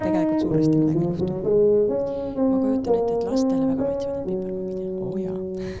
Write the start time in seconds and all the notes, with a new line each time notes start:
0.00 D#4
0.50 D#3
0.94 F3
1.19 F#3
1.43 G#3
1.88 C#4
2.35 C4
2.86 A#3
3.30 C4
3.78 C#4
4.25 F#3